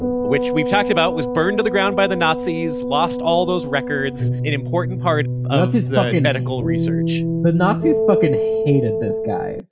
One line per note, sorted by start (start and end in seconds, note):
0.00 4.19 B3
4.19 6.59 B2
6.61 7.80 E3
7.80 9.60 A3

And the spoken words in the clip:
which we've talked about was burned to the ground by the Nazis, lost all those records, an important part of Nazis the fucking- medical research. The Nazis fucking hated this guy.